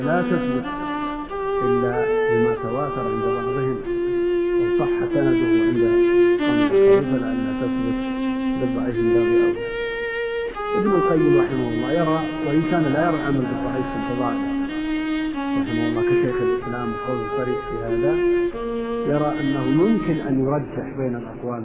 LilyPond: \new Staff \with { instrumentName = "viola" } { \time 4/4 \tempo 4 = 94 b4 d'4 g'4 a'4 | g'2 f'2 | e'4 f'4 d'8 g8 c'4~ | c'2 f'4 ais'4~ |
ais'8 gis'8 g'8 f'8 dis'2~ | dis'4 cis'2 dis'4 | cis'8 dis'8 f'8 fis'8 gis'2 | f'4 ais4 dis'2 | }